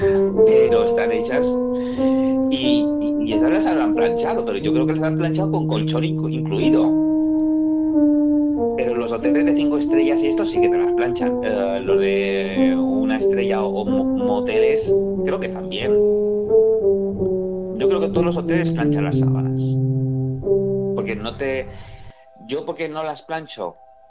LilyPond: \new Staff \with { instrumentName = "tuba" } { \time 4/4 \tempo 4 = 91 g8 a8 ais4 b4 c'4 | d'4 dis'4 ais4 dis4~ | dis2 dis'2 | d'4 ais4 d'4 e'4 |
f'4 b4 g4 c'4 | g4 c'8 b8 a8 g8 fis4 | gis4 a8 g8 fis4 g8 f8 | e8 d8 c2 g4 | }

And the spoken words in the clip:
Pero están hechas y, esas las han planchado, pero yo creo que las han planchado con colchón incluido. Pero los hoteles de cinco estrellas y estos sí que te las planchan. Eh, los de una estrella o moteles, creo que también. Yo creo que todos los hoteles planchan las sábanas. Porque no te. Yo, porque no las plancho?